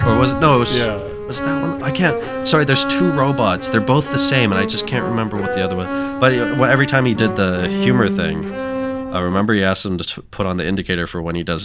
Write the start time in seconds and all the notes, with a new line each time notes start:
0.00 C#4
0.44 G#3
1.34 C#4
1.80 C4
2.00 A#3
2.26 C4
2.68 C#4
3.58 C4
4.04 C#4
4.50 A3
4.72 G#3
4.92 F#3
5.41 B3
5.83 C#4
6.28 D4
7.15 F#3
7.62 G3
8.50 C4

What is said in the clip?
Or was it no it was Yeah. was it that one? I can't sorry there's two robots. They're both the same and i just can't remember what the other one but it- every time he did the humor thing i remember he asked him to t- put on the indicator for when he does